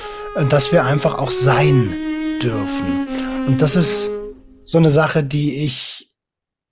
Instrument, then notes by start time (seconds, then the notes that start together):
viola
0.00 G#4
1.24 F#4
1.85 D#4
2.50 C#4
3.06 C4
3.68 G#3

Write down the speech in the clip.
dass wir einfach auch sein dürfen. Und das ist so eine Sache, die ich